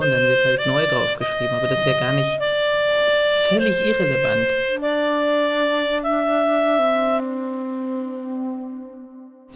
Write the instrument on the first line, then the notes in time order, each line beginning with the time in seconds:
clarinet
0.01 C5
0.57 D5
1.19 D#5
2.39 D5
3.58 C5
4.81 D5
6.02 E5